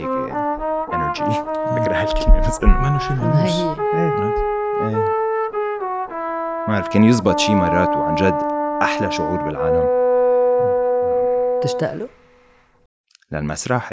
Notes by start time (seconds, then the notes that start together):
0.00 C4
0.32 D4
0.58 D#4
0.90 F4
1.16 D4
1.45 D#4
2.61 F#4
3.20 D#4
3.77 G#4
4.92 A4
5.53 G#4
5.80 F#4
6.09 E4
7.24 D4
9.55 B3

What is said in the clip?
هيك انرجي بكره هالكلمة بس إنه منه شيء ملموس. هي. إيه؟ إيه. ما بعرف كان يزبط شي مرات وعن جد أحلى شعور بالعالم؟ تشتاق له؟ للمسرح